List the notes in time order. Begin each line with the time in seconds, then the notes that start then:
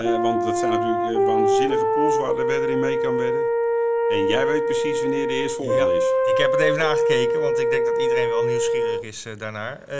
0.03 F4
1.14 G4
1.68 A4
2.26 A#4
5.66 C5
6.79 A#4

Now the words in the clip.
Eh, want dat zijn natuurlijk waanzinnige pools waar de wedder in mee kan wedden. En jij weet precies wanneer de eerstvolgende Ja. is. Ik heb het even nagekeken, want ik denk dat iedereen wel nieuwsgierig is daarnaar.